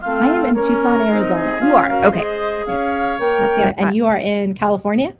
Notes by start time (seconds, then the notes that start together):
0.00 A3 C4 F4 F5
0.53 A#3 C#4 A#4 C#5
1.07 C4 D#4 D#5
1.34 G#4
1.58 C#4 F4 F5
1.87 F#4 A#4
2.11 G#3 G#4 C5 D#5
2.66 C#4 C#5 F5
3.19 A#3 A#4 G5